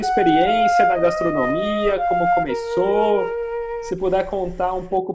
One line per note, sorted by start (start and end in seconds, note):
0.00 0.46 F#5
0.46 0.93 F5
0.93 1.93 D#5
1.97 2.47 F5
2.47 3.97 A#4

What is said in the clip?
experiência na gastronomia, como começou, se puder contar um pouco